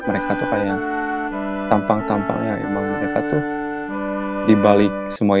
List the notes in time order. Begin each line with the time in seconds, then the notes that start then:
0.00 B3 D4 B4 G5
0.65 A3 F#4 F#5
1.30 G3 B4 E5
1.92 C#4 A4
1.99 A3
2.58 D3 D4 F#5
3.87 G3 B4 D5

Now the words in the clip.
mereka tuh kayak yang tampang-tampang yang emang mereka tuh di balik semua